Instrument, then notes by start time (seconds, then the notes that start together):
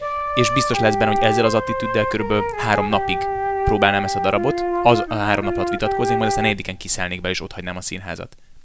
flute
0.00 D5
0.73 G4
1.42 C5
2.17 A#4
2.52 G#4
2.89 G4
4.33 F4
5.07 D#4
5.42 F4
5.82 G4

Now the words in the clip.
és biztos lesz benne, hogy ezzel az attitűddel körülbelül három napig próbálnám ezt a darabot, az a három nap alatt vitatkoznék, majd aztán negyediken kiszállnék be, és ott hagynám a színházat.